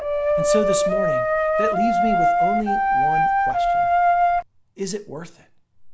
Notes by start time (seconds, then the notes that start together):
0.00 D5
0.88 D#5
1.73 F5
2.65 G5
3.53 F5